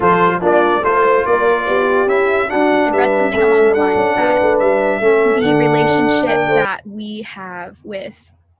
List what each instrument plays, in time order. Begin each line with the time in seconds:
0.00 tuba F3, trombone F4, horn A4, trumpet C5
0.40 tuba A#3, trombone D4, horn F4, trumpet D5
0.82 tuba A3, trombone F4, horn A4, trumpet C5
1.05 horn C5
1.25 tuba A#3, horn A#4, trumpet D5
1.66 tuba B3, horn G4
2.06 tuba C#4, trombone E4, trumpet E5
2.48 trombone D4, tuba D4, horn F#4, trumpet F#5
2.91 tuba G3, horn B4, trumpet E5
3.33 tuba A3, trombone C#4, horn A4
3.74 tuba D4, trombone D4, trumpet F#5
3.95 tuba C#4
4.16 tuba B3, horn B4
4.41 tuba A3
4.59 tuba G3, trumpet E5
5.00 tuba A3, trombone C#4, horn A4
5.41 tuba D3, trombone D4, trumpet F#5
5.87 tuba D4
6.24 tuba A#3, horn A#4, trumpet G5
6.46 tuba A3, horn C5